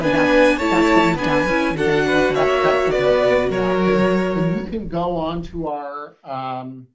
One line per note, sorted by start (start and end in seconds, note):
0.00 0.59 B3
0.00 0.60 D4
0.00 0.57 B4
0.00 0.58 G#5
0.57 1.13 A3
0.57 1.18 E4
0.57 1.15 C#5
0.57 1.16 A5
1.13 1.43 B3
1.13 1.48 D4
1.13 1.73 B4
1.13 1.76 G#5
1.46 1.75 C#4
1.46 1.75 E4
1.75 2.32 D4
1.75 4.66 F#4
1.75 2.06 A4
1.75 2.34 F#5
2.06 2.34 B4
2.32 2.90 A#3
2.32 2.92 C#5
2.32 2.90 E5
2.90 3.49 B3
2.90 3.49 B4
2.90 3.49 D5
3.49 4.66 F#3
3.49 4.65 A#4
3.49 4.68 C#5